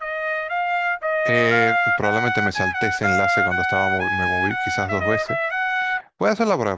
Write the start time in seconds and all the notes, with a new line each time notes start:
0.00 D#5
0.49 F5
1.01 D#5
1.50 F5
2.01 F#5
2.53 G#5
2.73 F#5
3.02 F5
3.50 F#5
4.00 G#5
4.50 F#5
4.88 E5
4.99 D#5
5.27 E5
5.50 F#5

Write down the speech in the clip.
Eh, probablemente me salté ese enlace cuando estaba movi- me moví quizás dos veces. Voy a hacer la prueba.